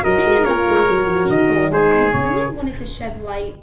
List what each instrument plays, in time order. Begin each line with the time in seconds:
0.00 tuba F#3, horn F#4, oboe A#4, trumpet D#5
0.24 tuba G#3
0.44 tuba A#3, horn F4, trumpet C#5
0.67 tuba G#3
0.86 tuba F#3, horn F#4
1.06 tuba F3
1.29 tuba D#3, trumpet D#5
1.70 tuba G#3, horn D#4, oboe G#4, trumpet C5
2.12 tuba C#3, horn C#4, trumpet C#5